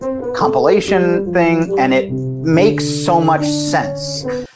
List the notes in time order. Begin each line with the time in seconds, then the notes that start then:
0.01 C4
0.21 B3
0.40 A3
0.86 G3
1.26 F3
1.67 G3
2.09 C3
2.53 D3
3.37 D4
3.77 C#4
4.23 B3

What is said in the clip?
compilation thing, and it makes so much sense.